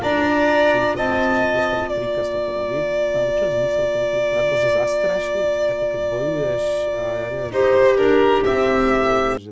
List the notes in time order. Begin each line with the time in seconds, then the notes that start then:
0.00 D4 F4 D5 A#5
0.96 C4 D#5 A5
1.89 A#3 D5 A#5
7.50 D#4 G4 C5
7.97 D4 A#4
8.45 C4 E5